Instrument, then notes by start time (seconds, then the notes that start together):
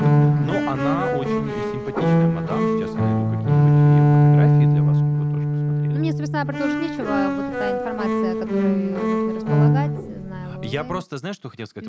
double bass
0.00 D3
0.49 D4
0.76 C#4
0.98 B3
1.24 A3
1.46 G#3
1.99 E3
2.50 A3
2.97 A2
3.45 D3
6.52 D4
7.04 C#4
7.51 B3
7.98 A3
8.47 G3
8.98 A3
9.47 D3